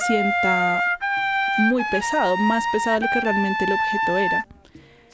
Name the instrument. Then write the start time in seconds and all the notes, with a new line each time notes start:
trumpet
0.00 F5
1.00 G5
1.77 G#5
2.00 A#5
3.00 G5
3.24 A5